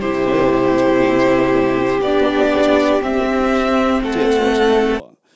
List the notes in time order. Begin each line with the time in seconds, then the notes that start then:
0.00 C3 E4 G4 C5
2.00 B3 D4 D5
3.01 C4 E5
4.02 A3 A4 F#5